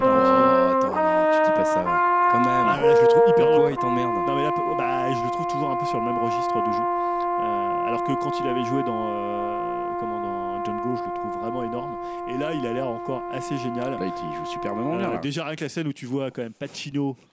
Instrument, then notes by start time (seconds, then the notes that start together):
trombone
0.00 C4
0.95 D#4
1.85 F4
2.79 A#3
3.71 F4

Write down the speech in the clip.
Tarantino. Oh, attends, non, tu dis pas ça. Quand même. Là, je le trouve hyper Dans drôle. quoi il t'emmerde? Non mais là, bah, je le trouve toujours un peu sur le même registre de jeu. Euh, alors que quand il avait joué dans, euh, comment, dans Django, je le trouve vraiment énorme. Et là, il a l'air encore assez génial. Là, il joue superbement bien. là. déjà rien que la scène où tu vois quand même Pacino,